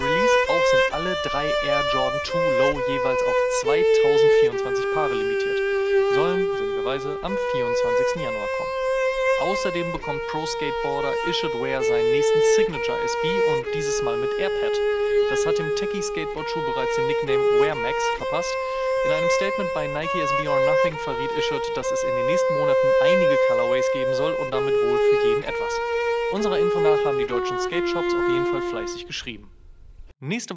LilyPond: \new Staff \with { instrumentName = "violin" } { \time 4/4 \tempo 4 = 66 b'8 c''8 d''4. c''8 b'4 | a'4 g'2. | b'4 c''2 ais'4~ | ais'4 a'4 ais'4 gis'4~ |
gis'2 ais'4 gis'8 ais'8 | c''2 cis''8 c''8 ais'4 | c''2. gis'4 | ais'4 gis'4 fis'8 f'4. | }